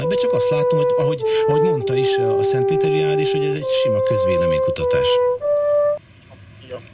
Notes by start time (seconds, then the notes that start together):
0.00 B4
1.19 A4
1.79 G4
3.60 C5
4.78 B4
5.40 D5